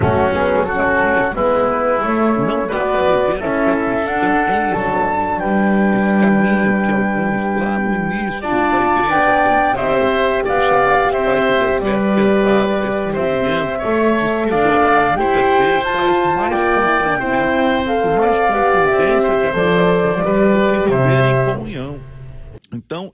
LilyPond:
<<
  \new Staff \with { instrumentName = "flute" } { \time 4/4 \tempo 4 = 89 fis'8 gis'8 a'4 b'4 cis''4 | d''4 e''4 fis''4 a''4 | g''1~ | g''8 a''4 g''4 e''4 f''8~ |
f''8 e''4 d''2 e''8~ | e''4. f''4 g''4 a''8~ | a''8 g''2 f''4. | e''4 d''2 e''4 | }
  \new Staff \with { instrumentName = "oboe" } { \time 4/4 cis'4 fis'4 e'2 | b'4 a'2. | b'1~ | b'8 d''2 c''4 d''8~ |
d''8 c''4 b'2 c''8~ | c''8 cis''4 d''4 c''4.~ | c''8 d''4 c''4. d''4~ | d''8 c''4. b'4 c''4 | }
  \new Staff \with { instrumentName = "horn" } { \time 4/4 a8 b8 cis'4 b4 a8 cis'8 | fis'4 e'4 d'2~ | d'1~ | d'8 f'4 d'4 g'4.~ |
g'1~ | g'8 a'2 g'4 f'8~ | f'4 e'16 d'16 e'4 a'4 g'8~ | g'4 a'4 g'2 | }
  \new Staff \with { instrumentName = "double bass" } { \time 4/4 fis2 gis4 a4 | b4 cis'4 d'4 fis4 | g1~ | g8 d'4 b4 c'4 b8~ |
b8 c'4 g2 c'8~ | c'8 a4 d'4 e'4 f'8~ | f'8 ais4 c'2 b8 | c'4 f4 g4 c4 | }
>>